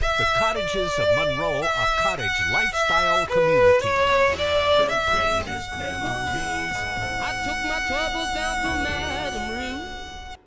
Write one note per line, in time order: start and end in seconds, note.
0.01 0.55 E5
0.55 1.61 D5
1.61 2.16 E5
2.18 2.72 F#5
2.72 3.27 E5
3.29 3.81 B4
3.81 4.35 C#5
4.38 4.88 D5
4.88 5.43 E5
5.46 10.35 F#5